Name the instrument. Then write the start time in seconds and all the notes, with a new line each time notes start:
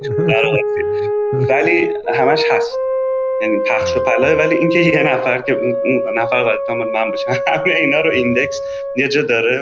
horn
0.00 G#4
2.03 A#4
2.70 C5
5.41 C#5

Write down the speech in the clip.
ولی همش هست. یعنی پخش و پلاس ولی اینکه یه نفر که اون نفر قاعدتا من باشم همه اینا رو index یه جا داره.